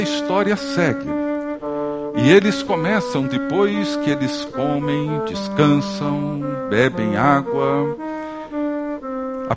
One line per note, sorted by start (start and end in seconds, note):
0.00 0.51 D4
0.55 1.05 C#4
1.05 1.58 D4
1.59 2.12 D3
2.12 2.38 D4
2.41 2.65 C#4
2.65 3.19 B3
3.19 3.71 C#4
3.71 4.50 D4
4.52 4.78 C4
4.79 5.05 B3
5.05 5.31 A3
5.31 6.37 G3
6.39 6.91 C4
6.91 7.44 F3
7.44 7.96 A#3
7.96 8.49 D#4
8.50 9.00 D4
9.00 9.53 C4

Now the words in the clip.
história segue. E eles começam, depois que eles comem, descansam, bebem água. A